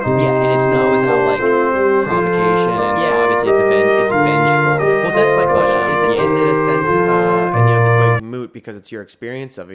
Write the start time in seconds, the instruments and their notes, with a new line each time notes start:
0.00 tuba C3, trombone D#4, horn G4, trumpet C5
0.72 tuba C4
1.04 tuba A#3, trombone D4
1.38 tuba A3, trombone C4, horn F4
1.71 tuba G3, horn G4
2.08 tuba F3, trombone F4, horn A4
2.74 tuba A#3, horn A#4, trumpet D5
3.44 tuba G3, trombone G4, trumpet D#5
4.08 tuba D3, trombone F4, trumpet F5
4.78 tuba G3, trombone G4, trumpet D#5
5.12 tuba A3, trombone F4, horn C5
5.48 tuba A#3, trumpet D5
5.82 horn A#4
6.17 tuba D#3, trombone G4, trumpet C5
6.81 trombone F4, horn A4
6.88 tuba F3
7.52 tuba A#2, horn A#4, trumpet D5